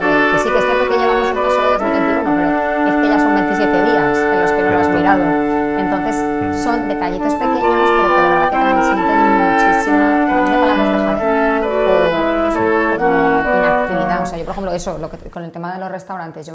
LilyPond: <<
  \new Staff \with { instrumentName = "flute" } { \time 4/4 \tempo 4 = 134 d''2 fis''4 d''4 | e''4 fis''2.~ | fis''1~ | fis''1 |
a''2 g''2 | a''4 g''4 fis''2 | e''2 d''4 e''4 | cis''4 fis''4 d''4 cis''4 | }
  \new Staff \with { instrumentName = "oboe" } { \time 4/4 a'4 b'4 cis''4 b'4 | a'1~ | a'1~ | a'1~ |
a'4 d''2 c''8 ais'8 | a'2. b'4~ | b'4 a'4 b'2 | a'4 fis'2. | }
  \new Staff \with { instrumentName = "clarinet" } { \time 4/4 fis'1 | e'4 d'2.~ | d'1~ | d'1~ |
d'8 e'8 f'2 e'4~ | e'2 d'2~ | d'4 cis'4 fis'4 e'4~ | e'4 cis'4 b4 ais4 | }
  \new Staff \with { instrumentName = "bassoon" } { \time 4/4 d'4 b4 ais4 b4 | cis'4 d'2. | d1~ | d1 |
d'8 c'8 ais4 b4 c'4 | cis'2 d'4 b4 | g4 a2 gis4 | a4 ais4 b4 fis4 | }
>>